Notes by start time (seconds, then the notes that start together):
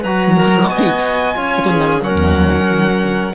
0.00 F#3 B4 A#5
0.06 F#4
0.35 A#4
0.68 B3 D#5 G#5
1.34 C#4 F4 C#5
1.69 G#4
2.01 F#3 C#4 A#4 F#5